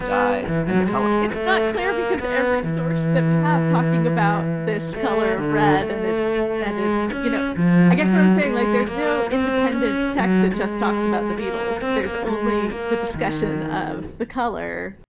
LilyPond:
\new Staff \with { instrumentName = "cello" } { \time 4/4 \tempo 4 = 137 b4 e8 fis8 gis4 a4 | ais4 b4 e2~ | e2.~ e16 a8.~ | a16 d4 a2 gis8.~ |
gis16 cis'4 f4 fis4 gis8.~ | gis16 ais4 c'4 cis'4 fis8. | gis2 ais4 c'8 ais8 | gis4 ais4 dis2 | }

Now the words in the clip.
dye and the color? It's not clear because every source that we have talking about this color of red and it's and it's you know I guess what I'm saying, like, there's no independent text that just talks about the beetles. There's only the discussion of the color